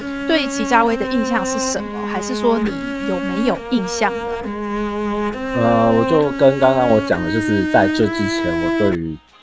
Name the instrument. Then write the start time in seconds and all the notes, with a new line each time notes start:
cello
0.00 C#4
0.87 C4
1.77 G#3
2.68 C#4
3.55 A#3
4.44 G#3
5.33 C4
6.22 C#4
7.15 D#4
8.03 E4